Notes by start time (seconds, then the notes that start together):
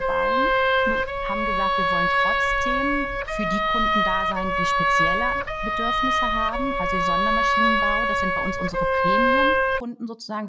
0.00 C5
1.06 C#5
3.27 D#5
4.34 C#5
5.46 D#5
6.52 C#5
8.73 C5